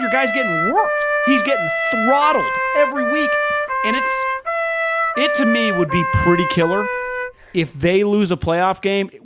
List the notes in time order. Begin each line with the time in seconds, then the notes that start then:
0.00 E5
0.76 D5
1.47 E5
2.21 C5
2.95 D5
3.68 C5
4.45 E5
5.14 D5
5.89 C5
6.60 B4